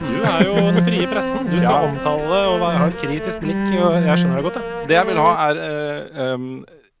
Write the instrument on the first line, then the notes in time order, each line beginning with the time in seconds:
cello
0.00 C4
0.52 F3
0.98 C4
1.45 F3
1.72 A3
1.94 C4
2.20 A#3
2.44 A3
2.67 F3
2.91 A#3
3.17 A3
3.43 G3
3.90 F3
4.39 A#3
4.88 A3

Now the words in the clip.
Du er jo den frie pressen. Du skal Ja. omtale og ha et kritisk blikk. Og jeg skjønner deg godt, jeg. Det jeg vil ha, er eh, um,